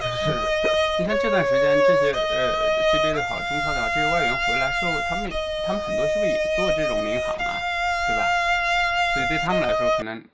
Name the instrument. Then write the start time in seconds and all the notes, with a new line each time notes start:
violin
0.00 D#5
1.09 C#5
2.13 D#5
3.16 F5
5.30 D#5
7.38 F5
9.49 D#5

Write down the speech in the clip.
是，你像这段时间这些呃 CBA 的好，中超的好，这些外援回来之后，他们他们很多是不是也做这种民航啊，对吧？所以对他们来说，可能